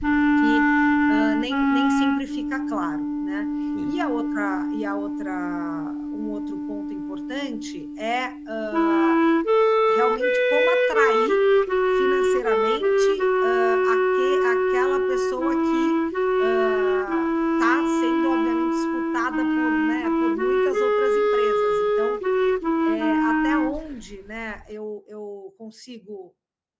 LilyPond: \new Staff \with { instrumentName = "clarinet" } { \time 4/4 \tempo 4 = 81 d'2 cis'4 d'4~ | d'1~ | d'2.~ d'8. e'16~ | e'8. a'4 b'4 a'8 g'8 fis'16~ |
fis'8. a'8 g'8 fis'2~ fis'16~ | fis'8. e'4 fis'4~ fis'16 e'4~ | e'2 dis'4 e'8 fis'8 | gis'2 fis'8 e'8 dis'4 | }